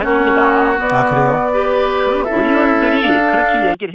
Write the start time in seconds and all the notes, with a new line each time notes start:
0.00 A#3 C#4 F#4 C#5
0.75 B3 D5
1.52 G4 B4
2.23 C#4 E4 A4 E5
3.01 D4 F5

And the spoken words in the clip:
했습니다. 아, 그래요? 그 의원들이 그렇게 얘기를